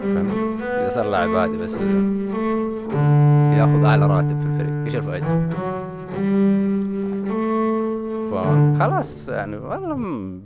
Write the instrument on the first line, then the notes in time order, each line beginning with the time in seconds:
double bass
0.00 G3
0.30 A3
0.59 B3
1.15 A3
1.77 G3
2.32 A3
2.93 D3
5.23 E3
5.54 F#3
6.14 G3
7.29 A3
8.44 D3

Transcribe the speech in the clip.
فهمت؟ إذا صار لاعب عادي بس ياخذ أعلى راتب في الفريق إيش الفائده صح فاهم خلاص يعني والله